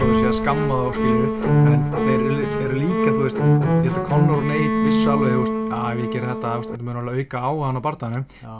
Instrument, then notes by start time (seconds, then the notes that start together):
double bass
0.00 A3
0.46 G#3
0.95 A3
1.45 D3
1.97 A3
2.41 G#3
2.88 A3
3.38 D3
3.64 E3
3.89 F#3
4.10 D3
4.33 A3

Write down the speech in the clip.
þó þeir sé að skamma þá skilur Já. en þeir eru, líka þú veist ég held að Conor og Nate vissu alveg þú veist, að ef ég ger þetta, þetta mun alveg auka á hann á barðanum Já.